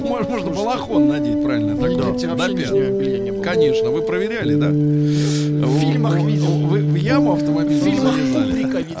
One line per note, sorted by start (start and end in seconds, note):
0.00 0.88 C#4
0.91 1.77 D4
1.77 2.66 B3
2.68 3.51 G3
3.51 4.39 A3
4.41 7.05 D3
7.07 7.95 D4
7.95 8.83 C4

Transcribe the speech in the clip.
можно, можно балахон надеть, правильно? В Так, Египте да, вообще до нижнего белья не было. Конечно, вы проверяли, да? В фильмах видел. Вы в яму автомобильную В фильмах залезали? Кубрика видел.